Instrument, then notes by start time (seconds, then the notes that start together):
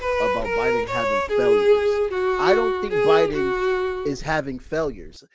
violin
0.00 B4
0.44 A#4
0.87 C#5
1.28 G#4
2.10 F#4
2.89 G#4
3.34 F#4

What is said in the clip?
about Biden having failures. I don't think Biden is having failures.